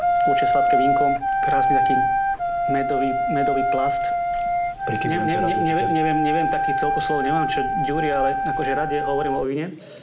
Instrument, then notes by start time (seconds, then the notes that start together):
flute
0.00 F5
1.20 G5
2.38 F5
4.73 G5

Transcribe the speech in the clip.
určite sladké vínko. Krásny taký medový, medový plast. Ne, ne, ne, neviem, neviem, neviem, taký celko slov nemám, čo ďuri, ale akože rád je, hovorím o víne.